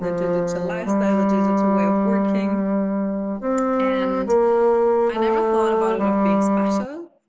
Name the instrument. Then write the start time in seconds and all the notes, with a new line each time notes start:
bassoon
0.00 F3
0.85 G3
3.40 C4
4.26 A#3
5.14 A3
5.97 G3